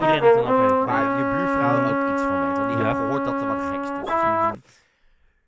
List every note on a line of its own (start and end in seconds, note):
0.01 0.20 D#4
0.20 0.43 A#3
0.46 0.88 C4
0.88 4.07 C#4
4.08 4.54 E4